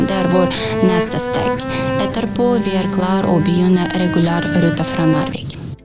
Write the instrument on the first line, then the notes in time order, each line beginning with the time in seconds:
cello
0.00 C4
0.55 A3
1.07 B3
1.58 C4
2.14 G3
3.73 D#4
4.27 D4
4.77 C4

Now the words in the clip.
Det er vår neste steg. Etterpå vi er klar å begynne regular rute fra Narvik.